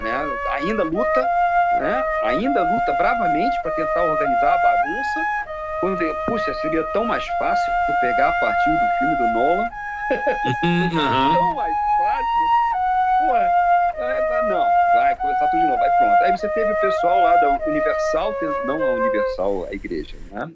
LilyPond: \new Staff \with { instrumentName = "flute" } { \time 4/4 \tempo 4 = 99 cis''4. dis''8 f''4 dis''4 | f''2 dis''4 f''4 | gis''4 dis''2. | f''1 |
gis''2 ais''4 gis''4 | ais''4 fis''4 f''4 dis''4 | f''4 fis''4 f''4 dis''4 | f''4 dis''4 cis''4 c''4 | }